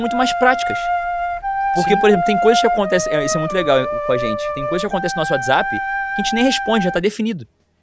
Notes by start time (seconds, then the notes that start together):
0.00 F5
1.42 G5
2.09 F5
2.80 D#5
3.47 D5
4.90 G5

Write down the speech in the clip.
muito mais práticas. Porque, por exemplo, tem coisas que acontecem. é, Isso é muito legal com a gente. Tem coisas que acontecem no nosso WhatsApp que a gente nem responde, já tá definido.